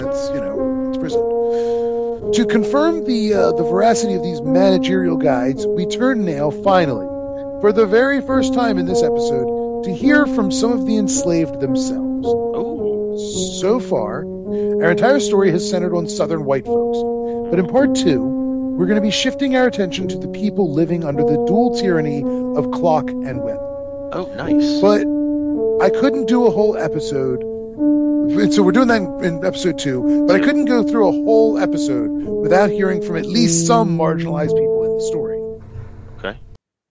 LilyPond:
\new Staff \with { instrumentName = "tuba" } { \time 4/4 \tempo 4 = 54 cis'8 c'8 ais4 gis4 ais4 | c'4 gis4 cis'4. c'8 | ais4 c'4 cis'8 c'8 ais8 gis8 | fis4 gis2 ais4 |
c'4 cis'4 fis4 ais4 | b4 cis'4 d'4 a4~ | a4 d'4 cis'4 d'4~ | d'4 gis4 e4 a4 | }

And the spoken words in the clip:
that's you know, it's prison. To confirm the uh, the veracity of these managerial guides, we turn now, finally, for the very first time in this episode, to hear from some of the enslaved themselves. Oh. So far, our entire story has centered on Southern white folks, but in part two, we're going to be shifting our attention to the people living under the dual tyranny of clock and whip. Oh, nice. But I couldn't do a whole episode. And So we're doing that in, in episode two, but I couldn't go through a whole episode without hearing from at least some marginalized people in the story. okay.